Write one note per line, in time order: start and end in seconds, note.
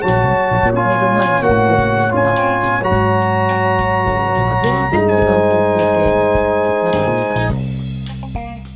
0.00 0.73 F#3
0.00 0.72 F#4
0.00 5.06 C#5
0.00 0.71 A5
0.73 1.40 C#4
0.73 1.42 F4
0.73 1.42 G#5
1.40 2.10 A#3
1.40 2.11 F#4
1.40 2.12 F#5
2.11 2.81 C#4
2.11 2.81 F4
2.11 2.83 G#5
2.81 4.91 F#3
2.81 4.91 F#4
2.81 5.08 A#5
4.91 7.52 G#3
4.91 7.52 D#4
5.08 7.52 C5
5.08 7.52 G#5